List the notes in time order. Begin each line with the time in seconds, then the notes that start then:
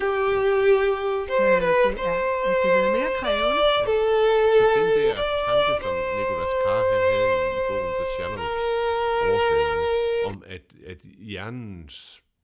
0.00 G4
1.28 C5
1.60 B4
1.97 C5
3.23 D5
3.86 A4
5.15 D5
5.81 C5
8.36 A#4